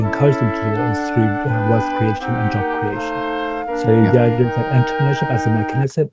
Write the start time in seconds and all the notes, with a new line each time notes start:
0.00 C#4 E4 A4 E5
0.72 D4 F#5
1.47 B3 B4 G5
2.19 C4 D#4 G4 F#5
2.56 A#3
2.91 A3 C5 F5
3.66 A#3 D4 A#4
4.37 D#3 D#4 G5
5.11 D#4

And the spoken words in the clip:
encourage them to do that is through uh, wealth creation and job creation. So yeah. the idea is that entrepreneurship as a mechanism